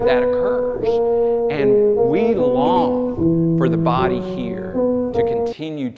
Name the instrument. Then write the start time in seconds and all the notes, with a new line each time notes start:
tuba
0.00 B3
0.81 A#3
1.57 G#3
1.96 A#3
2.37 B3
3.17 E3
3.97 F#3
4.73 B3
5.14 A#3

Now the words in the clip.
that occurs. And we long for the body here to continue